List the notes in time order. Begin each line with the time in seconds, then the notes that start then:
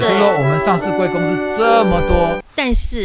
0.00 C#4 F#4 A4 E5
0.41 E4 G4
0.78 D4 F#4 F#5
1.61 G3 B4 G5